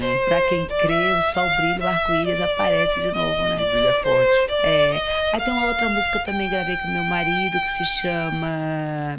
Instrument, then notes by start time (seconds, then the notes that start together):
violin
0.01 C5
0.69 D5
0.89 E5
1.34 F5
1.80 E5
2.25 D5
3.13 D#5
3.58 D5
4.03 C5
4.48 D5
4.91 D#5
5.39 F5
6.26 G5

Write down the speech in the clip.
para quem crê, o sol brilha, o arco-íris aparece de novo, né? E brilha forte. É. Aí tem uma outra música que eu também gravei com meu marido, que se chama